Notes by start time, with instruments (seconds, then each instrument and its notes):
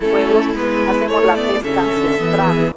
0.00 cello A3, viola C#4, violin E4 A4
0.54 cello G#3, viola B3, violin B4
1.07 viola A3, cello A3, violin C#5
1.35 viola B3, violin D5
1.62 cello C#3, viola C#4, violin A4 E5
1.95 cello D3
2.18 cello E3, viola B3
2.45 violin G#4